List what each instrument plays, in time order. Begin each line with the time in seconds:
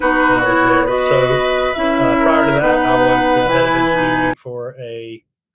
0.00 bassoon B3, clarinet D#4, oboe F#4, flute B4
0.44 clarinet E4, flute C#5
0.86 clarinet F#4, oboe B4, flute D#5
1.73 bassoon C#4, clarinet E4, flute E5
2.19 oboe A#4
2.59 bassoon B3, clarinet D#4, oboe B4, flute F#5
3.44 bassoon E3, clarinet E4, flute G#5
3.92 clarinet D#4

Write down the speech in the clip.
when I was there. So uh, prior to that, I was the head of engineering for a